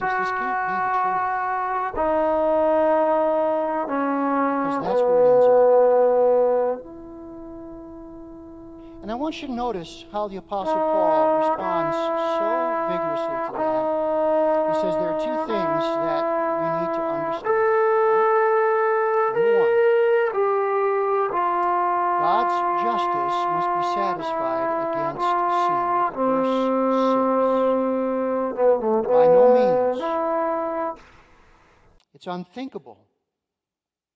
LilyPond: \new Staff \with { instrumentName = "trombone" } { \time 4/4 \tempo 4 = 62 fis'2 dis'2 | cis'4 b2 e'4~ | e'2. dis'4 | e'2 dis'2 |
e'2 a'2 | ais'4 g'4 f'2~ | f'4 e'4 f'4 c'4~ | c'4. b16 a16 b4 e'4 | }